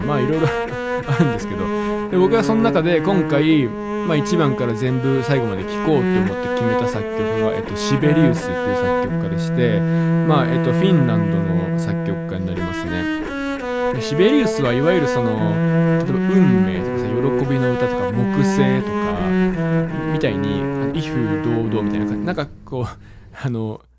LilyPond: \new Staff \with { instrumentName = "cello" } { \time 4/4 \tempo 4 = 86 gis8 ais8 b8 ais8 gis4 cis4 | dis4 gis2 ais4 | gis8 fis8 b4 a4 gis8 e8 | b4 e2.~ |
e2 e'8 dis'8 cis'8 b8 | a4 b4 e4 fis4 | b,4 b4 g4 gis8 fis8 | e8 dis8 cis4 dis4 gis,4 | }